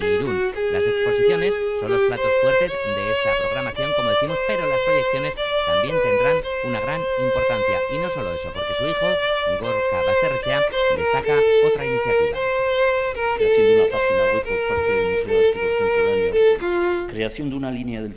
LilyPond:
\new Staff \with { instrumentName = "violin" } { \time 4/4 \tempo 4 = 112 gis'8 fis'8 gis'2~ gis'8 g'8 | c''4 cis''2 d''4 | c''2 d''4 b'4 | c''1 |
d''2 c''4. d''8 | c''8 ais'8 a'4 ais'4 c''4~ | c''8 ais'8 a'4 c''4 ais'4~ | ais'8 a'8 ais'4. a'8 f'4 | }